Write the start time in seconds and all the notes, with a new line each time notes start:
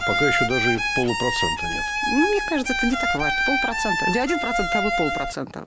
0.00 F5
0.49 G5
0.78 G#5
1.07 A#5
1.57 G#5
2.65 G5
2.92 F5
3.18 G5
3.71 A5
4.26 F5